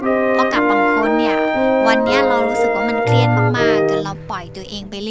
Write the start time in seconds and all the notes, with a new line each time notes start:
0.00 C4 G4 C5 D#5
0.51 D4 F4 A#4 F5
1.02 D#4 G5
1.54 C4 C5
2.05 G#3 F5
2.53 A#3 A#4
3.04 A#2 D4
3.32 G#4
3.54 D#3 A#3 G4 D#5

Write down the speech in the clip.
เพราะกับบางคนเนี่ยวันนี้เรารู้สึกว่ามันเครียดมาก ๆ จนเราปล่อยตัวเองไป